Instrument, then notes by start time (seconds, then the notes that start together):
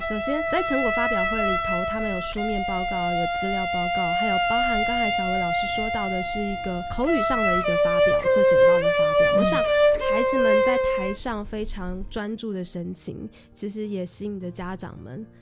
violin
0.00 E5
2.36 F5
7.05 E5
7.63 D5
8.23 C5
8.81 D5
9.40 D#5
9.66 D5
9.99 C5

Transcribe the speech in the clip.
首先，在成果发表会里头，他们有书面报告、有资料报告，还有包含刚才小伟老师说到的是一个口语上的一个发表，做简报的发表。我想孩子们在台上非常。常专注的神情，其实也吸引着家长们。